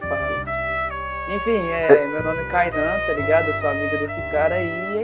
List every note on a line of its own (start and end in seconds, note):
0.00 0.45 D5
0.46 0.90 E5
0.90 1.80 C#5
1.81 2.71 B4
2.71 3.16 D#5
3.16 3.61 E5
3.61 4.06 D#5
4.07 4.98 E5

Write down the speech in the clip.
fala. Enfim, é, meu nome é Kainan, tá ligado? Eu sou amigo desse cara aí e é